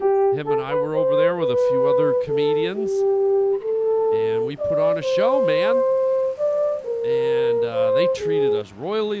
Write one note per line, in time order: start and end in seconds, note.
0.00 0.42 G4
0.44 0.67 A4
0.68 0.91 B4
0.93 1.37 C5
1.37 2.27 B4
2.27 2.72 A4
2.73 3.61 G4
3.61 4.51 A4
4.58 5.01 D5
5.01 6.37 C5
6.37 6.83 D5
6.84 7.72 A#4
7.72 8.17 C5
8.17 8.62 G#4